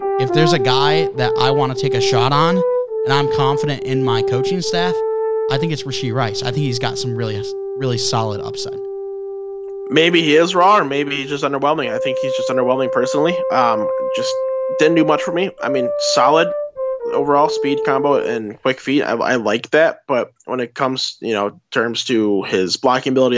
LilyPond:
\new Staff \with { instrumentName = "horn" } { \time 4/4 \tempo 4 = 104 g'8 f'8 g'4 a'4 g'4 | b'4 a'4. g'4. | a'2 g'2~ | g'1~ |
g'1~ | g'8 c''2.~ c''8~ | c''2. d''4~ | d''4 c''8 ais'8 a'2 | }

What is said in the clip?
if there's a guy that I want to take a shot on and I'm confident in my coaching staff, I think it's Rashee Rice. I think he's got some really, really solid upside. Maybe he is raw or maybe he's just underwhelming. I think he's just underwhelming personally. Um, just didn't do much for me. I mean, solid overall speed combo and quick feet. I, I like that, but when it comes, you know, terms to his blocking ability,